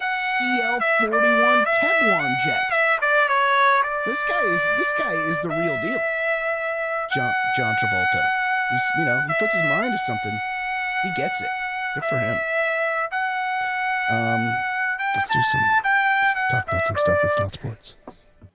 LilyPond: \new Staff \with { instrumentName = "trumpet" } { \time 4/4 \tempo 4 = 110 fis''4. e''8 d''4 e''4 | fis''4 e''8 d''8 cis''4 d''4~ | d''2 e''2~ | e''4 fis''2.~ |
fis''4 e''4 fis''2~ | fis''2 e''2 | fis''2.~ fis''8 g''8 | a''4 g''4 fis''8 e''8 d''4 | }